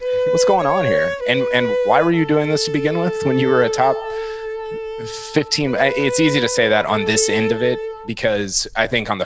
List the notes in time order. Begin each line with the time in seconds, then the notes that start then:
0.00 B4
0.58 C#5
1.19 B4
2.11 A4
5.65 B4
6.85 A4